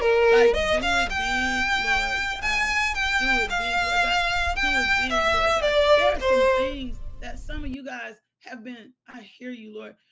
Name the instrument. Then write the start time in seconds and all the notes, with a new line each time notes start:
violin
0.00 A#4
0.53 D#5
0.82 F5
1.09 G5
2.42 G#5
2.94 G5
3.49 F5
4.55 G5
5.09 E5
5.61 D5
6.20 C5